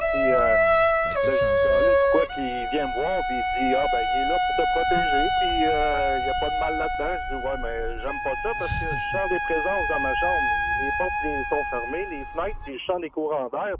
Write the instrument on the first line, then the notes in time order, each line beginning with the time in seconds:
violin
0.00 E5
1.15 C#5
2.28 F#5
8.08 G#5